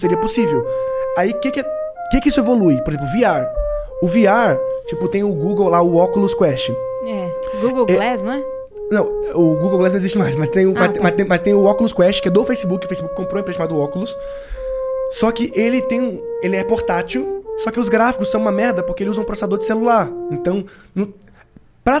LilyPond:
\new Staff \with { instrumentName = "horn" } { \time 4/4 \tempo 4 = 93 a'8 ais'8 c''4 d''8 dis''8 f''8 d''8 | dis''8 f''8 dis''8 d''8 c''4. ais'8 | gis'4 ais'4 c''2~ | c''4. gis'4 c''4 ais'8~ |
ais'8 gis'4 c''4 cis''4.~ | cis''2~ cis''8 c''4 ais'8 | c''4 ais'4. g'8 a'8 ais'8 | c''4. ais'8 a'4 f'4 | }